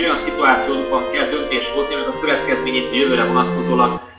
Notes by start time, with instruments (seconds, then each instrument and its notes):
0.00 cello A3, viola F4, violin C5 F5
0.72 violin D#5
1.17 cello A#3, violin D5
1.62 viola G4, violin A#4
1.87 viola G#4
2.10 cello D#3, viola G4, violin C5
3.04 cello F3, viola F4, violin A4
3.54 viola D#4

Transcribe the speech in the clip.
olyan szituációban kell döntést hozni, aminek a következményét a jövőre vonatkozólag